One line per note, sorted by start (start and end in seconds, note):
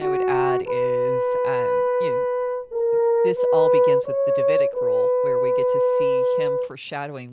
0.00 0.64 F#4
0.66 2.68 B4
2.71 3.36 A#4
3.36 4.03 B4
4.04 4.71 C#5
4.73 6.71 B4